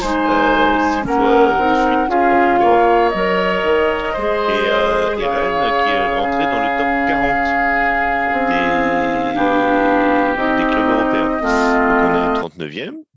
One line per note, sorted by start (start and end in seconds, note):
0.00 1.05 G#3
0.00 1.01 D#4
0.00 1.03 C5
0.00 1.04 G#5
1.01 1.57 A#3
1.01 1.53 C#4
1.01 2.09 A#4
1.07 2.10 F#5
1.57 2.08 C4
1.57 2.08 D#4
2.08 2.59 C#4
2.08 3.11 F4
2.08 2.59 G#4
2.08 3.09 F5
2.59 3.13 A#3
2.59 4.13 C#5
3.09 3.63 F#3
3.09 4.17 A#4
3.09 5.16 D#5
3.63 4.15 D#3
4.13 5.20 G#3
4.13 6.23 G#4
4.13 5.16 C5
5.19 8.31 C#3
5.19 6.22 C#5
5.19 10.36 F5
6.22 9.33 C#4
6.22 9.33 G#4
8.31 9.35 C4
9.33 10.36 B3
9.33 10.35 D4
9.33 11.42 G4
10.35 11.39 C4
10.35 11.39 D#4
10.35 12.43 D#5
11.39 12.43 A3
11.39 12.42 C4
11.39 12.43 F4